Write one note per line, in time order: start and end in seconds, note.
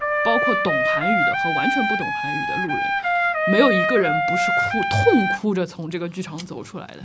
0.00 0.66 D5
0.66 0.99 D#5
1.00 1.33 F5
1.33 2.00 G5
2.00 2.67 G#5
2.68 3.02 G5
3.03 3.34 F5
3.34 4.01 D#5
4.03 4.70 F5
4.70 5.37 G5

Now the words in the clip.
包括懂韩语的和完全不懂韩语的路人，没有一个人不是哭痛哭着从这个剧场走出来的。